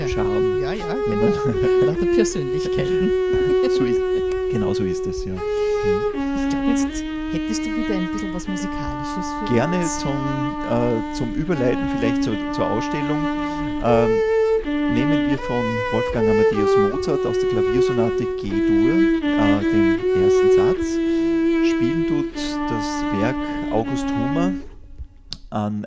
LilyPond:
\new Staff \with { instrumentName = "viola" } { \time 4/4 \tempo 4 = 78 fis'4 gis'4 fis'8 f'8 fis'4~ | fis'2. gis'4 | cis'4 dis'2 d'4~ | d'2. cis'4 |
d'2 a'4 d'4 | b'4 a'8 g'8 fis'2 | e'4 d'8 e'8 fis'4 e'4~ | e'4 d'2 cis'4 | }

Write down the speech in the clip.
ja. Charme. Ja, ja, genau. Lauter Persönlichkeiten. so ist, genau so ist es, ja. Hm. Ich glaube, jetzt hättest du wieder ein bisschen was Musikalisches für Gerne uns? Zum, äh, zum Überleiten vielleicht zur, zur Ausstellung. Ähm, nehmen wir von Wolfgang Amadeus Mozart aus der Klaviersonate G-Dur äh, den ersten Satz. Spielen tut das Werk August Humer an